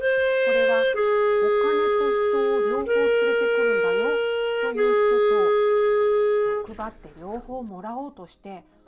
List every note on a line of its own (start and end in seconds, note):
0.00 0.94 C5
0.94 2.84 G#4
2.85 4.74 A#4
4.74 6.65 G#4